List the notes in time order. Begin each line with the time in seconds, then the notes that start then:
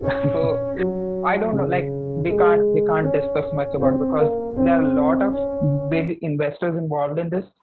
0.02 C#4
0.77 F#3
1.52 C#3
2.29 G#3
3.02 C#4
3.80 C4
4.17 A#3
4.56 C4
5.31 C#4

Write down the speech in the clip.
So I don't know. Like we can't we can't discuss much about it because there are a lot of big investors involved in this.